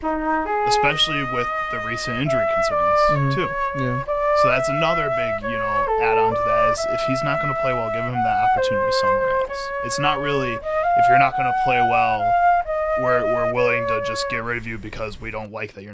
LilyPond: \new Staff \with { instrumentName = "flute" } { \time 4/4 \tempo 4 = 133 dis'4 gis'4 dis''2~ | dis''4 e''4 d''4 cis''4~ | cis''4 d''4 e''2 | cis''4 a'4 d''4 e''4~ |
e''2 fis''4 c''4~ | c''4 cis''2~ cis''8 dis''8 | f''4 fis''2 f''4 | dis''2 cis''2 | }